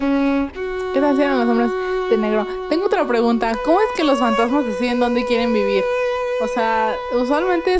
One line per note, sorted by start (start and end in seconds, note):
0.00 0.49 C#4
0.55 3.50 F#4
3.50 3.99 B4
3.99 4.48 C#5
4.48 7.73 B4